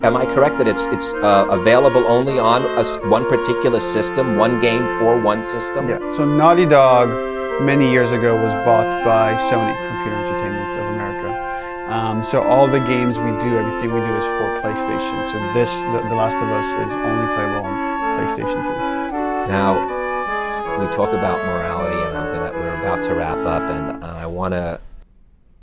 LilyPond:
<<
  \new Staff \with { instrumentName = "flute" } { \time 4/4 \tempo 4 = 80 ais'4. c''8 cis''4 dis''4 | cis''4 c''2. | d''4 e''2 f''4 | g''4 a''2 g''8 a''8~ |
a''2~ a''8 g''4.~ | g''8 a''2 gis''4 a''8~ | a''8 gis''4 fis''8 a''8 gis''4. | fis''8 e''8 d''8 cis''8 b'4 a'4 | }
  \new Staff \with { instrumentName = "oboe" } { \time 4/4 f'2 ais'4 c''4 | ais'4 a'2. | b'4 c''2.~ | c''1~ |
c''8 e''4 a'4 d''4 c''8~ | c''4. cis''4 d''4 cis''8~ | cis''8 b'4 a'8 b'8 d''4 cis''16 b'16 | cis''4 d''8 fis'8 gis'4 e'4 | }
  \new Staff \with { instrumentName = "clarinet" } { \time 4/4 cis'4. dis'8 f'4 fis'4 | f'1~ | f'4 g'2 c'8 f'8~ | f'8 e'8 f'2.~ |
f'8 e'4 f'2 e'8~ | e'8 f'4 fis'2 e'8 | cis'8 d'8 e'8 fis'4. gis'4 | a'2 e'8 d'8 cis'4 | }
  \new Staff \with { instrumentName = "bassoon" } { \time 4/4 ais,4 ais2 a4 | ais4 f2 f'4 | d'4 c'4 ais4 a8 f8 | c'4 f2 f'4 |
e'8 d'8 cis'8 d'8 c'8 ais4 c'8~ | c'8 f4 cis'4 d'4 cis'8 | a8 b8 cis'8 d'8 cis'8 b8 gis8 e8 | a8 gis8 fis8 d8 e4 a,4 | }
>>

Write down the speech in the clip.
Am I correct that it's it's uh, available only on a one particular system, one game for one system? Yeah. So Naughty Dog many years ago was bought by Sony Computer Entertainment of America. Um, so all the games we do, everything we do is for PlayStation. So this, the, the Last of Us, is only playable on PlayStation 3. Now, we talk about morality, and I'm gonna. We're about to wrap up, and, I want to